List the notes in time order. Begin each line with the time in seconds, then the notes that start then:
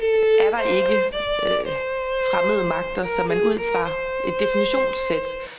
0.00 A4
0.57 C5
1.11 D5
1.64 C5
3.02 A#4
3.29 G#4
3.57 A#4
3.84 C5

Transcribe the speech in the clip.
er der ikke øh, fremmede magter, som man ud fra et definitionssæt